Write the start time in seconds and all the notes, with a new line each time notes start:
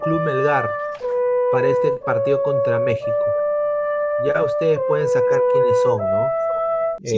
0.00 D5
1.00 B4
2.01 C#5
3.01 D5
4.75 C5
4.99 B4
5.98 E5